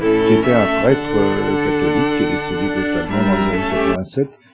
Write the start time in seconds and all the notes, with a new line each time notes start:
0.00 A2 C#4 E4 A4
0.43 A3 A4 E5
0.87 D3 D4 F#5
2.66 D4
3.08 G3 A#4 E5
3.53 A3 C#4 A4
3.75 G4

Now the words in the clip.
qui était un prêtre euh, catholique qui est décédé brutalement dans les années 87